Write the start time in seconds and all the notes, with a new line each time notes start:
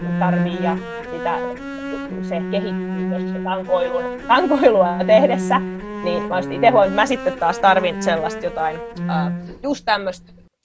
0.00 F3
0.51 F#3
0.77 A#3
1.04 B3
1.57 C#4
2.09 F#3
3.65 B3
4.22 C#4
4.74 F#3
5.80 G#3
6.31 C#3
6.83 C#4
7.13 C4
7.38 A#3
7.65 G#3
7.90 G3
8.17 A3
8.42 A#3
8.95 F3